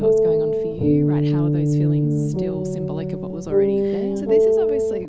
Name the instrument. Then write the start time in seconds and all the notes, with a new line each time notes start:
tuba
0.00 A3
0.80 D3
2.34 F#3
3.50 G3
4.26 A3